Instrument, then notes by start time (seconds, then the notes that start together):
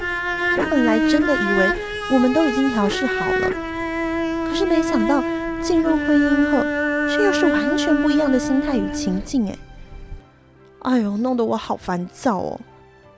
cello
0.00 F4
0.63 D#4
1.21 F4
1.74 G#4
2.92 F#4
3.52 E4
5.84 D4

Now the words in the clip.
我本来真的以为我们都已经调试好了，可是没想到进入婚姻后，却又是完全不一样的心态与情境。哎，哎呦，弄得我好烦躁哦！